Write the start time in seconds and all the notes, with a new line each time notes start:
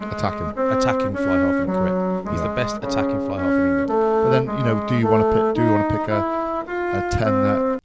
0.00 G#3
0.55 C4
1.13 C#4
1.66 F#3
2.24 G#3
2.80 C#3
3.35 C#4
3.87 A3
4.46 G#3
5.02 A3
5.54 D#4
6.09 E4
6.66 F4
7.22 C4